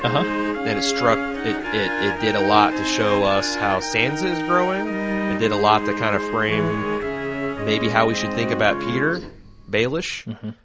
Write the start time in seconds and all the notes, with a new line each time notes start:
0.00 G#3 D#4 G#4 C5
0.54 C#4 F5
1.35 D#4 F#5
1.62 D4 F4 A#4 G#5
2.15 D#4 G5
2.69 C4 C5 G#5
3.24 D4 F4 A#4
3.79 D#4 G5
4.86 G3 D#5
5.41 G#3 G#4 C5
6.47 E3 G#3 C#5
6.75 D#3
7.01 C#3 C#4 E5
7.56 G#3 D#5
8.11 G#2 C4
8.40 F#4
8.63 C#3 G#3 F4 C#5